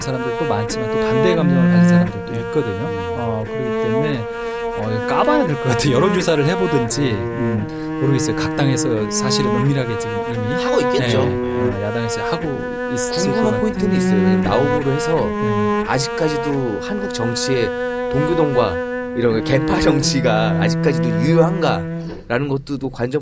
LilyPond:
\new Staff \with { instrumentName = "cello" } { \time 4/4 \tempo 4 = 87 ais4 a4 f4 ais4~ | ais4 a4 ais4 b4 | ais8 gis8 ais4 ais,4 dis4~ | dis4 gis4 ais4 b4 |
b,4 ais4 b2 | fis4 b8 ais8 gis4 ais4 | b1 | dis4 e2. | }